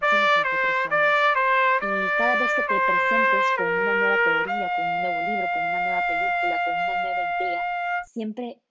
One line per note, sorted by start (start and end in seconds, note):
0.01 0.44 D5
0.44 0.89 C5
0.90 1.35 D5
1.35 1.80 C5
1.80 2.67 D5
2.67 3.57 C5
3.57 4.46 A#4
4.47 8.05 F5